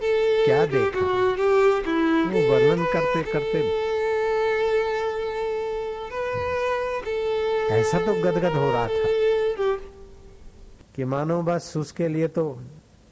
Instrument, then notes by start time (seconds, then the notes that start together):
violin
0.00 A4
0.69 G4
0.94 F#4
1.37 G4
1.85 E4
2.32 A4
2.77 B4
3.25 A4
6.10 B4
7.04 A4
8.42 A#4
8.87 A4
9.56 G4